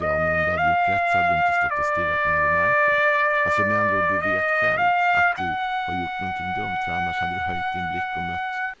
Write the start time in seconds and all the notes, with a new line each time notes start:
0.00 D#5
0.57 F5
1.70 D5
4.21 D#5
4.77 F5
5.37 F#5